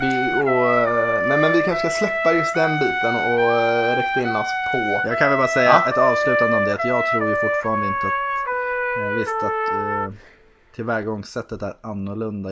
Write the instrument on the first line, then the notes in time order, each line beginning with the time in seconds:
trumpet
0.00 F#5
0.45 E5
0.85 D5
1.71 E5
2.54 F#5
3.38 G5
4.23 F#5
5.10 E5
5.90 D5
6.78 E5
7.19 D5
7.62 C#5
8.46 B4
9.26 A4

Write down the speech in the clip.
Det är, och, men, men vi kanske ska släppa just den biten och eh, rikta in oss på. Jag kan väl bara säga Ja. ett avslutande om det. Att jag tror ju fortfarande inte att, eh, visst att eh, tillvägagångssättet är annorlunda.